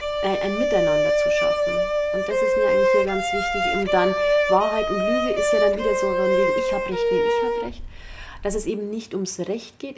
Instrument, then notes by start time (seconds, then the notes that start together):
violin
0.00 D5
2.30 C5
3.08 F5
3.86 D5
4.60 D#5
5.36 D5
5.78 C5
6.91 A#4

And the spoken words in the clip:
ein Miteinander zu schaffen. Und das ist mir eigentlich hier ganz wichtig. Und dann Wahrheit und Lüge ist ja dann wieder so von wegen, ich habe Recht, nee, ich habe Recht. Dass es eben nicht ums Recht geht.